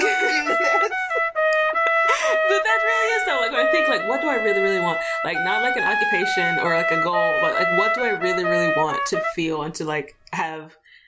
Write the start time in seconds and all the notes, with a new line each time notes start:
0.00 F#5
0.45 E5
0.90 F#5
1.09 E5
1.35 D#5
1.74 E5
2.21 D#5
2.67 E5
3.07 F#5
3.29 E5
3.55 D#5
3.98 E5
5.33 F#5
5.77 G#5
6.21 F#5
6.64 E5
7.12 D#5
7.53 E5
7.97 F#5
8.20 E5
8.43 D#5
8.88 C#5
9.13 D#5
9.22 E5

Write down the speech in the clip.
do this. But that really is though. Like when I think like what do I really, really want? Like not like an occupation or like a goal, but like what do I really, really want to feel and to like have